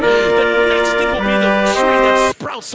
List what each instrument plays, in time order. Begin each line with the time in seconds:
0.00 bassoon A#3, cello F4, trumpet A#4, clarinet D5
1.17 bassoon G3, cello G4, trumpet B4
1.73 bassoon C4, trumpet C5, clarinet D#5